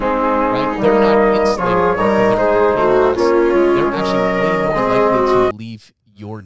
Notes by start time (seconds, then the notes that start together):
0.00 G#3 C4 D#4 G#4
0.76 G3 A#3 D#5
1.56 F3 F4 G#4 C#5
1.97 G3 D#4 A#4
2.37 G#3 G#4 C5
2.75 A3 F#4
3.14 A#3 C#4 F4 C#5
3.53 G#3
3.92 F#3 A#4 D#5
4.74 G#3 C4 G#4
5.13 F#4